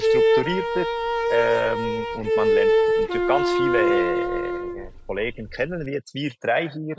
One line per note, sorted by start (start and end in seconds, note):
0.00 0.43 A4
0.43 2.20 A#4
2.24 3.08 A4
3.08 4.84 F4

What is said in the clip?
strukturierter. Ähm, und man lernt natürlich ganz viele äh, Kollegen kennen, wie jetzt wir drei hier,